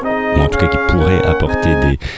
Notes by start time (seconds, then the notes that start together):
0.00 C4 D#4 G#4 D#5
0.49 C#4 F5
0.95 A#3 A#4 F#5
1.43 C4 D#4 G#4 G#5